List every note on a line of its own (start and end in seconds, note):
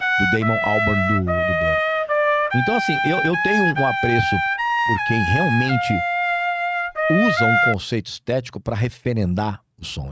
0.00 0.40 F#5
0.41 1.24 E5
1.26 2.08 D#5
2.08 2.49 D5
2.50 3.32 G5
3.32 3.73 G#5
3.75 4.57 G5
4.58 4.97 A#5
4.97 5.68 G#5
5.68 6.93 F5
6.95 7.36 D#5
7.36 7.74 F5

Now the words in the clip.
do Damon Albarn do, do Blur. Então, assim, eu, eu tenho um apreço por quem realmente usa um conceito estético para referendar o som.